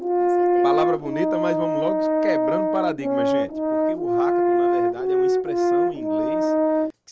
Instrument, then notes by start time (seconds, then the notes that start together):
horn
0.00 F4
1.01 D#4
2.98 C#4
3.48 D#4
3.96 F4
4.95 F#4
5.44 F4
5.94 D#4